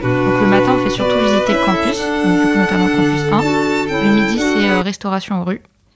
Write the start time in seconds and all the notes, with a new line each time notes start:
0.00 B2 D4 F#4 B4
0.97 B3 F#4 B4 D5
1.45 C#4 E4 E5
1.71 A4
1.95 D4 F#5
2.92 D3
3.37 D4 F#4 A5
3.88 C#4 E4 G5
4.36 D4 F#4 F#5
4.60 G#4 B4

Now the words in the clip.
Donc le matin, on fait surtout visiter le campus, donc du coup notamment le campus 1. Le midi, c'est restauration en rue.